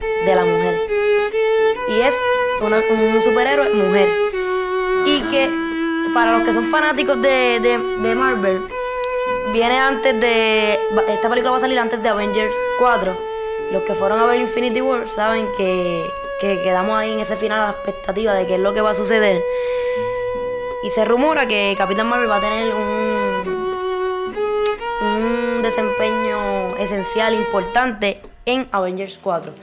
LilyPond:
\new Staff \with { instrumentName = "violin" } { \time 4/4 \tempo 4 = 69 a'4 gis'8 a'8 b'4 a'4 | gis'4 fis'4 e'2 | fis'2 b'4 a'4~ | a'2 b'4 a'4~ |
a'4. b'8 cis''2~ | cis''4 b'2.~ | b'4 cis''4 b'4 fis'4 | gis'8 ais'8 b'2 ais'4 | }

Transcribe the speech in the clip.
de la mujer. Y es una- un superhéroe mujer. Y Ah. que para los que son fanáticos de, de- de Marvel, viene antes de. Esta película va a salir antes de Avengers 4. Y los que fueron a ver Infinity War saben que, que quedamos ahí en ese final a la expectativa de qué es lo que va a suceder. Y se rumora que Capitán Marvel va a tener un, un desempeño esencial, importante en Avengers 4.